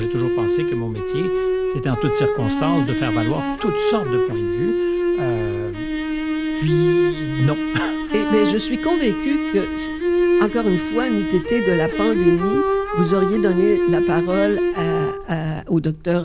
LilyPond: \new Staff \with { instrumentName = "viola" } { \time 4/4 \tempo 4 = 126 f'2 fis'2 | gis'4 cis'4 dis'4 cis'8 gis'8~ | gis'8 fis'8 f'2. | dis'2 f'4 dis'4~ |
dis'4 d'4 dis'2~ | dis'4 f'4 dis'2 | ais'4 dis'8 f'8 g'4 gis'8 g'8 | f'2 dis'8 f'8 g'4 | }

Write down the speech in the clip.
j'ai toujours pensé que mon métier, c'était en toutes circonstances de faire valoir toutes sortes de points de vue. Euh, puis, non. Et, mais je suis convaincu que encore une fois, n'eût été de la pandémie, vous auriez donné la parole au docteur